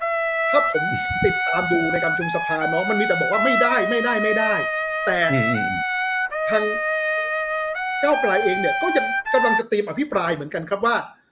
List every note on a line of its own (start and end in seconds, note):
0.00 0.74 E5
0.74 2.21 F#5
2.21 2.58 G#5
2.60 3.33 F#5
3.33 3.69 E5
3.69 5.17 D#5
5.21 5.54 E5
5.54 6.28 F#5
6.31 7.75 D#5
7.75 8.12 F#5
8.12 9.23 G5
9.25 9.62 A5